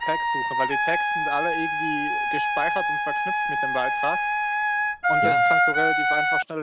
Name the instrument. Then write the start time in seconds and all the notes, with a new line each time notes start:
trumpet
0.00 A#5
0.70 G#5
5.03 F5
5.73 F#5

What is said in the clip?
Tagsuche, weil die Tags sind alle irgendwie gespeichert und verknüpft mit dem Beitrag. Und das Ja. kannst du relativ einfach schnell